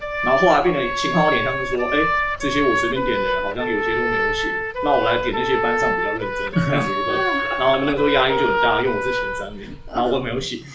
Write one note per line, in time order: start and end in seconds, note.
0.00 0.59 D5
0.63 1.78 C#5
1.78 2.37 D5
2.40 2.95 C#5
2.95 3.53 B4
3.59 4.74 A4
4.74 5.32 B4
5.32 6.20 A4
6.20 6.49 B4
6.52 7.96 C#5
7.96 8.25 B4
8.27 8.85 A#4
8.85 9.44 B4